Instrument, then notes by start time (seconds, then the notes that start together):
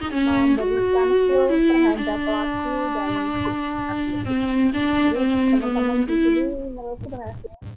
viola
0.00 D#4
0.11 C#4
0.59 F#4
1.49 E4
1.97 D4
4.25 C4
4.73 D4
5.14 C4
5.61 B3
6.07 E4